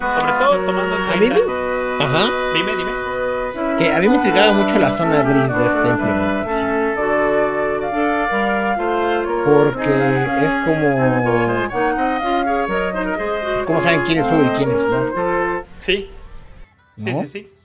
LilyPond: <<
  \new Staff \with { instrumentName = "flute" } { \time 4/4 \tempo 4 = 123 b'4 cis''2 dis''4~ | dis''2.~ dis''16 e''8.~ | e''16 fis''4 e''2 d''8.~ | d''16 e''2 d''4.~ d''16 |
f''2. cis''4 | dis''8 f''16 fis''16 f''8 cis''8 gis''2 | fis''4 f''4 dis''2 | cis''4 f''8 dis''8 cis''8 c''4. | }
  \new Staff \with { instrumentName = "oboe" } { \time 4/4 fis'8 f'8 ais'2 b'4~ | b'2.~ b'8. ais'16~ | ais'16 b'2 a'8 g'8 fis'8.~ | fis'16 b'4 a'2~ a'8. |
d''2 c''4 ais'4 | gis'2. cis''8 c''8 | cis''8 dis''4 cis''4 c''16 ais'16 c''4 | gis'4 c''4 ais'4 a'4 | }
  \new Staff \with { instrumentName = "clarinet" } { \time 4/4 b4 fis'2.~ | fis'2.~ fis'16 e'8.~ | e'16 d'2 cis'4 d'8.~ | d'4~ d'16 cis'4 fis'4.~ fis'16~ |
fis'16 a'8. ais'4 f'2 | dis'4 cis'4. dis'8 f'4 | dis'4 f'8 gis'8 ais'8 dis'8 gis'8 fis'8 | f'4 c'4 cis'8 dis'8 f'4 | }
  \new Staff \with { instrumentName = "bassoon" } { \time 4/4 gis4 fis2 b,4~ | b,2~ b,16 b4 cis'8.~ | cis'16 b8 a8 g4 a4 b8 a16~ | a16 g4 a4 d4.~ d16~ |
d16 d'8. g4 a4 ais4 | c'4 cis'4. c'8 ais8 gis8 | ais8 c'8 cis'4 fis4 gis4 | cis4 a4 ais4 f4 | }
>>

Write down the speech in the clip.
Sobre todo tomando en cuenta. A mí Ajá. Dime, dime. Que a mí me intrigaba mucho la zona gris de esta implementación. Porque es como. Pues, ¿cómo saben quién es Uber y quién es no? Sí. Sí, sí, sí.